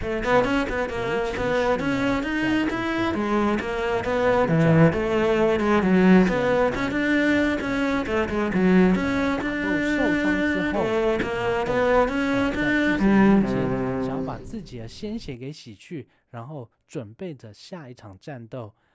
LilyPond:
\new Staff \with { instrumentName = "cello" } { \time 4/4 \tempo 4 = 134 a8 b8 cis'8 b8 ais4 b4 | cis'4 dis'4 e'4 gis4 | ais4 b4 e4 a4~ | a8 gis8 fis4 b4 cis'8 d'8~ |
d'4 cis'4 a8 gis8 fis4 | cis'4 d'2. | a4 ais4 b4 cis'4 | d'4 g4 c2 | }